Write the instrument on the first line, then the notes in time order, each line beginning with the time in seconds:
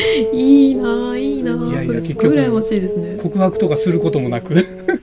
tuba
0.00 A3
0.73 G#3
1.39 E3
2.15 A3
2.81 G#3
3.53 A3
3.87 G#3
4.24 F#3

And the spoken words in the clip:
いいなぁ、いいなぁ。いやいやそれす結局羨ましいですね。告白とかすることもなく。